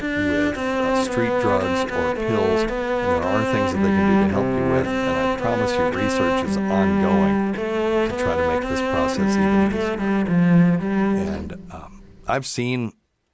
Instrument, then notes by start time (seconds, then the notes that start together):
cello
0.00 D4
0.55 C4
1.07 B3
1.61 C4
1.89 B3
2.16 A3
2.69 B3
3.22 C4
3.75 G3
4.31 C3
4.85 C4
5.39 B3
5.94 C4
6.45 G3
7.56 A3
8.10 B3
8.62 C4
9.16 G3
9.71 A3
9.98 G3
10.28 F3
10.79 G3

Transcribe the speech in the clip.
with uh, street drugs or pills, and there are things that they can do to help you with. And I promise you, research is ongoing to try to make this process even easier. And um, I've seen